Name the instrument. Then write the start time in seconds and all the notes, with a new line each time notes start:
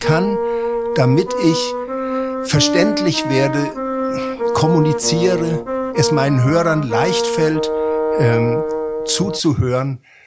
bassoon
0.01 A#3
1.25 B3
1.87 C4
2.51 D4
3.12 D#4
3.74 C4
4.38 A#3
5.01 A#2
5.65 C4
5.93 A#3
6.24 G#3
6.88 A#3
7.51 D#3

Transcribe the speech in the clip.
kann, damit ich verständlich werde, kommuniziere, es meinen Hörern leicht fällt, ähm, zuzuhören.